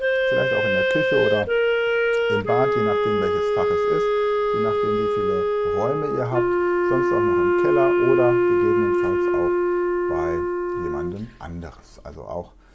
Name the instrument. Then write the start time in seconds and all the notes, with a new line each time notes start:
clarinet
0.00 C5
1.46 A#4
2.44 G#4
6.31 F4